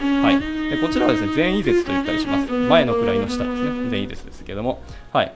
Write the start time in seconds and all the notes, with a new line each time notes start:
0.00 C#4
0.40 D#4
1.64 F4
1.86 C#4
2.04 D#4
2.25 C#4
2.48 B3
2.86 A#3
3.27 B3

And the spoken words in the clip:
はい。でこちらはですね、前位舌と言ったりします。前の位の下ですね。前位舌ですけども。はい。